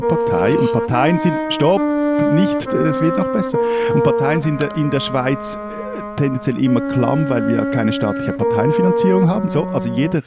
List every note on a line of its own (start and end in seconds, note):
0.00 0.88 A#3
0.89 1.74 D#4
1.74 2.63 D4
2.65 3.52 C4
3.52 4.40 A#3
4.41 6.61 G#3
6.63 8.38 C#4
8.38 9.26 A#3
9.28 10.15 F#3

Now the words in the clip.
Partei und Parteien sind, stopp, nicht, es wird noch besser. Und Parteien sind in der Schweiz äh, tendenziell immer klamm, weil wir keine staatliche Parteienfinanzierung haben. So, also jeder